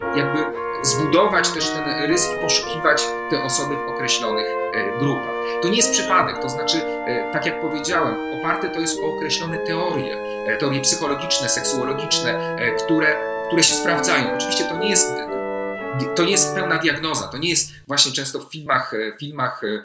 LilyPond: <<
  \new Staff \with { instrumentName = "trumpet" } { \time 4/4 \tempo 4 = 114 ais'4 cis''2 dis''4~ | dis''4 d''2. | c''4 d''2 dis''4 | f''2. g''4~ |
g''4 ais''4 gis''2~ | gis''1 | a''2 fis''4 g''4 | fis''4 e''2 d''4 | }
  \new Staff \with { instrumentName = "horn" } { \time 4/4 f'4 ais'2. | gis'4 ais'2. | c''4 ais'2~ ais'8 a'8 | ais'1~ |
ais'2 c''2~ | c''4 cis''4 b'8 a'8 b'4 | cis''2 a'4 b'4 | fis'4 b'4 a'2 | }
  \new Staff \with { instrumentName = "trombone" } { \time 4/4 cis'4 f'2 fis'4 | f'8 dis'8 f'2.~ | f'2. dis'4 | d'2. dis'4~ |
dis'1~ | dis'4 e'2.~ | e'2 d'2~ | d'2 cis'4 fis'4 | }
  \new Staff \with { instrumentName = "tuba" } { \time 4/4 ais4. gis8 fis8 f8 dis4 | b4 ais2. | a4 ais2 c'4 | ais2. dis'4~ |
dis'4 g4 gis2~ | gis4 cis'4 gis4 e4 | a2 d'8 c'8 b4 | a4 g4 a4 d4 | }
>>